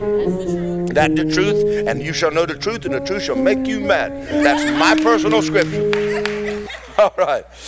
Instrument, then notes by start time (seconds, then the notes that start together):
tuba
0.00 G#3
0.24 F#3
0.46 F3
0.98 D#3
1.45 G#3
1.92 C#3
2.86 C#4
3.33 C4
3.81 C#4
4.31 D4
4.78 D#4
5.23 D#3
5.71 G#3